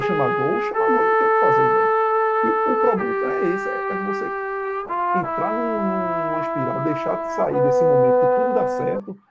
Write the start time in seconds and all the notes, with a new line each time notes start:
0.00 G#4
0.74 A4
2.98 G4
4.88 F4
5.24 E4
7.51 B3